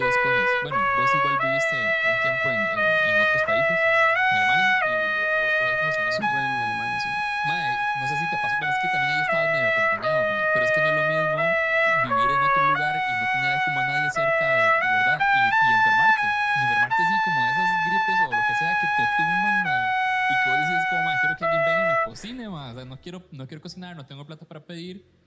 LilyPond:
\new Staff \with { instrumentName = "trumpet" } { \time 4/4 \tempo 4 = 87 b'4 cis''4 e''2 | dis''4 e''4 fis''4 dis''4~ | dis''4 gis''2.~ | gis''8 fis''4 e''4 dis''4.~ |
dis''8 e''4 cis''4 fis''4.~ | fis''8 e''4 fis''8 g''8 a''4 gis''8~ | gis''8 a''2 gis''4.~ | gis''8 fis''2~ fis''8 e''4 | }